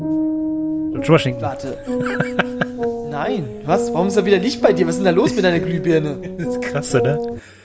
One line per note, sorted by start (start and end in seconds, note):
0.00 0.92 D#4
0.95 1.86 C#4
1.86 2.78 B3
2.78 3.23 A#3
3.23 3.69 G#3
3.69 4.60 A#3
4.60 5.52 B3
5.54 6.43 F#3
6.43 6.89 B3
6.90 7.36 A#3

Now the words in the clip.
George Washington. Warte. Nein. Was? Warum ist da wieder Licht bei dir? Was ist denn da los mit deiner Glühbirne? Das ist krass, oder?